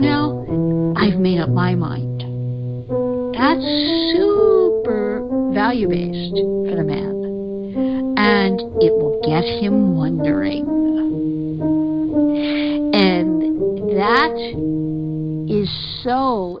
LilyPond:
\new Staff \with { instrumentName = "tuba" } { \time 4/4 \tempo 4 = 124 b,4 e4 fis4 b,4~ | b,2 b4 c'8 d'8 | e'4 a4 b4 c'4 | f4 g2. |
c'4 ais4 a4 ais4 | c'4 d'4 dis'4 dis4 | dis'4 d'2 dis'4 | g8 gis8 ais4 dis2 | }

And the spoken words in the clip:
now, I've made up my mind. That's super value based for the man. And it will get him wondering. And that is so